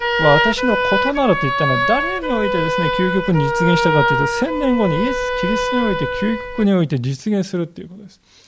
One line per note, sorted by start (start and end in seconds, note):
0.00 0.55 A#4
0.56 1.12 B4
1.14 2.22 C#5
2.22 3.33 B4
3.33 4.44 A#4
4.46 6.66 B4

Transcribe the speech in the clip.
は私の異なると言ったのは誰においてですね、究極に実現したかというと、千年後にイエス・キリストにおいて究極において実現するということです。